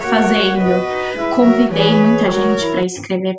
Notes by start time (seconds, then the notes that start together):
0.00 A#3 F#4 C#5 F#5
0.55 B3 B4 D#5
0.89 D#4
1.14 G#3 E4 E5
1.41 F#3 F#4 A#4
1.71 E3 G#4 B4 C#5
2.28 F#3 F#4 A#4
2.57 E4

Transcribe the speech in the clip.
fazendo. Convidei muita gente para escrever